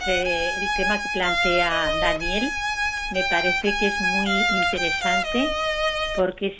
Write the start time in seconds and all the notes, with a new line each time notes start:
0.00 F#5
0.24 G#5
1.22 F5
1.70 D#5
2.20 G#5
3.14 G5
3.65 G#5
4.25 F5
4.76 G5
5.01 F5
5.24 D#5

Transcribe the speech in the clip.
eh, el tema que plantea Daniel me parece que es muy interesante porque